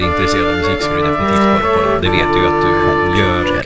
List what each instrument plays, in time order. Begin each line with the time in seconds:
0.00 cello D4, viola A4, saxophone D5, oboe F5
0.60 saxophone C#5
0.80 cello D3, saxophone D5
1.01 oboe E5
1.18 cello G3, viola A#4
1.61 cello A3, viola A4, saxophone C#5
1.81 viola G4
2.01 cello D3, viola F4, saxophone A4, oboe D5
3.24 cello D4
3.40 saxophone B4